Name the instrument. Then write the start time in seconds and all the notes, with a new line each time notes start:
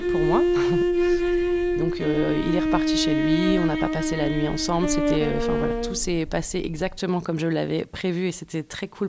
viola
0.00 F4
1.98 D#4
4.81 D4
5.19 A#3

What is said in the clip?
pour moi. Donc euh, il est reparti chez lui, on n'a pas passé la nuit ensemble, c'était, euh, enfin voilà, tout s'est passé exactement comme je l'avais prévu et c'était très cool